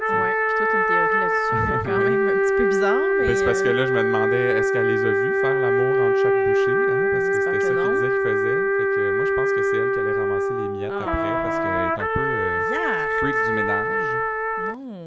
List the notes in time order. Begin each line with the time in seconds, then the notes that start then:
0.00 A4
1.85 G4
11.06 E4
12.00 A4